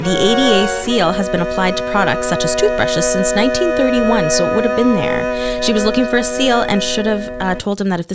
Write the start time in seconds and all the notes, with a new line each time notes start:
0.00 A#3 F#4 C#5 F#5
0.85 B3 B4 D#5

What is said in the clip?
The ADA seal has been applied to products such as toothbrushes since 1931, so it would have been there. She was looking for a seal and should have uh, told him that if the